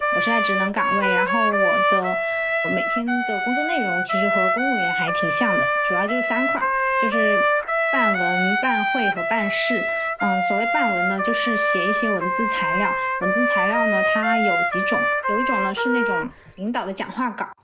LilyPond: \new Staff \with { instrumentName = "trumpet" } { \time 4/4 \tempo 4 = 118 d''4. cis''8 b'8 cis''8 d''4 | e''2 fis''2 | e''4 fis''4 d''2 | e''4 c''4 d''4 e''4 |
fis''4 g''4 e''2 | f''2 d''2 | c''2 d''4 dis''4 | f''4 d''4 c''4 ais'4 | }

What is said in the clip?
我是在职能岗位，然后我的每天的工作内容其实和公务员还挺像的，主要就是三块，就是办文、办会和办事。嗯，所谓办文呢，就是写一些文字材料。文字材料呢，它有几种，有一种呢是那种领导的讲话稿。